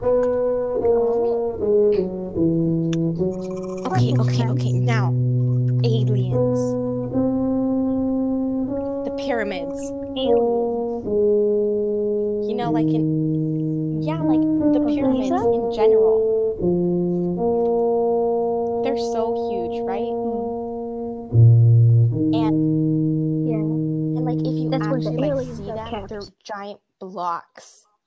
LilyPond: \new Staff \with { instrumentName = "tuba" } { \time 4/4 \tempo 4 = 76 b4 ais4 gis8 fis8 e4 | fis4 b,2. | b4 c'2 cis'4~ | cis'4 ais4 gis2 |
dis2 dis'8 d'8 c'8 ais8 | a4 f4 ais2~ | ais2. ais,4 | dis1 | }